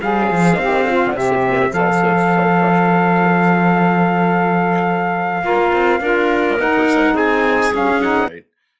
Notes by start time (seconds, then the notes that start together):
0.00 G3 G#4 C5 F5
0.30 F3
0.56 C4 G4
0.85 F4
1.13 C3 G4 E5
1.72 F3 A4 F5
5.42 A#3 F4 A#4
5.73 C4
6.00 D4 F4 A#4
6.57 D#4 F#5
7.14 C4 G#4 G#5
7.71 C#4 F5
8.01 D#4 F#5